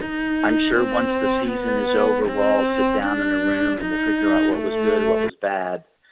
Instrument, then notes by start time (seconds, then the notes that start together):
cello
0.00 D#4
0.74 C4
1.47 B3
2.27 C4
3.02 D4
3.80 D#4
4.53 A3